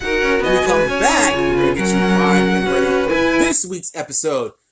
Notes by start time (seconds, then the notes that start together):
0.00 D#4 F#4 A#4 F#5
0.22 C#4
0.40 B3 D#5 G#5
0.65 G#3 B4
0.87 C#4 C#5
1.08 D#4
1.32 C#3 F4
1.56 B4
1.74 F#3 C#4 A#4 F#5
2.62 C#4 F#4 B4
3.09 E4 G#5